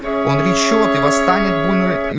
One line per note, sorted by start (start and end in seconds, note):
0.00 2.12 C#4
0.00 2.12 G#4
0.00 2.12 C#5
0.00 2.12 E5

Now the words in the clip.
Он речет, и восстанет, бурный, и